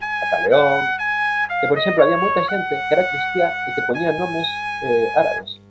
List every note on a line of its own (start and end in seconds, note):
0.00 0.50 G#5
0.50 0.98 F#5
0.98 1.48 G#5
1.49 1.73 F5
1.75 1.98 D#5
1.98 2.47 C#5
2.47 3.94 F#5
3.94 5.42 G#5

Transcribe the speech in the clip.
ata León, que, por exemplo, había moita xente que era cristiá e que poñía nomes eh, árabes.